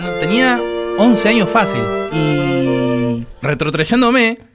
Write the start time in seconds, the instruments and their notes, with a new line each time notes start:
0.00 bassoon F3, viola F4, horn A4, violin F5
0.52 bassoon A#3, horn A#4, violin D5
1.06 bassoon A3
1.59 bassoon G3, viola G4, violin E5
2.08 bassoon A3, viola F4, horn C5, violin F5
2.37 bassoon F3
2.64 bassoon A#3, violin D5
2.89 horn A#4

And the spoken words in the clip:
no, tenía 11 años fácil. Y retrotrayéndome,